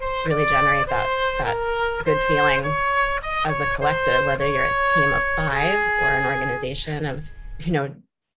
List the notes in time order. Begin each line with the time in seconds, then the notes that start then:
0.00 C5
0.29 D5
0.87 C5
1.45 A#4
2.05 C5
2.62 C#5
3.22 D#5
3.48 C#5
3.80 C5
4.38 C#5
5.52 G#4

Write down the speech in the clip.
really generate that, that good feeling as a collective, whether you're a team of five or an organization of, you know,